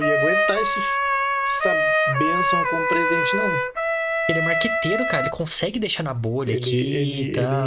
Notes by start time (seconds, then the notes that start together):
0.00 D#5
0.54 C#5
1.60 D#5
2.14 C#5
2.64 B4
3.75 E5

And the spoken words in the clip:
ia aguentar esse, essa benção como presidente, não. Ele é marqueteiro, cara. Ele consegue deixar na bolha Ele, aqui ele, e tal.